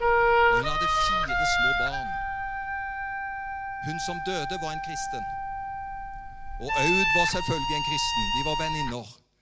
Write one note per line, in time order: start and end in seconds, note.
0.00 0.63 A#4
0.63 1.27 D#5
1.27 1.90 F5
1.90 6.68 G5
6.68 7.31 A5
7.32 8.91 A#5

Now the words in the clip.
og hun hadde fire små barn. Hun som døde, var en kristen. Og Aud var selvfølgelig en kristen. De var venninner.